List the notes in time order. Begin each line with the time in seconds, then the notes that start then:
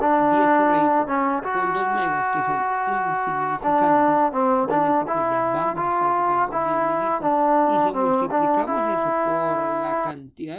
0.00 D4
1.06 C#4
1.43 F#4
3.63 D4
4.32 C4
4.69 D4
5.07 E4
5.76 F4
6.52 E4
7.21 D4
7.93 C4
8.31 D4
8.66 E4